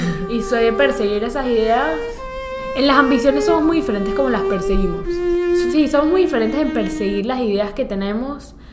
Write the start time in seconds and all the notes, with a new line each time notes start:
0.02 G4
1.44 A#4
2.17 C5
2.90 A#4
3.26 G#4
3.61 G4
5.04 F4
5.77 D#4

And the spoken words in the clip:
y soy de perseguir esas ideas. En las ambiciones somos muy diferentes como las perseguimos. Sí, somos muy diferentes en perseguir las ideas que tenemos.